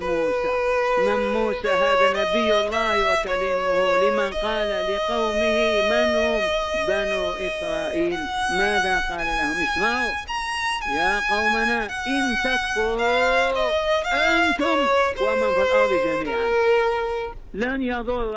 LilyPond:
\new Staff \with { instrumentName = "violin" } { \time 4/4 \tempo 4 = 111 b'2. cis''4 | dis''4 e''4 cis''2 | dis''1~ | dis''2. fis''4~ |
fis''4 gis''2 ais''4 | gis''2 fis''2 | f''4 dis''4 f''4 cis''4 | c''2 ais'2 | }